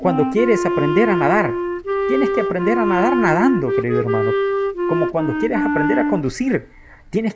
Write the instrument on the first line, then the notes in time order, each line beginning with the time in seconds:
clarinet
0.00 C4
0.34 F4
1.84 G4
2.55 F4
3.64 G4
3.86 G#4
4.05 G4
4.74 F4
5.13 D#4
5.49 D4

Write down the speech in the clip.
cuando quieres aprender a nadar. Tienes que aprender a nadar nadando, querido hermano. Como cuando quieres aprender a conducir. Tienes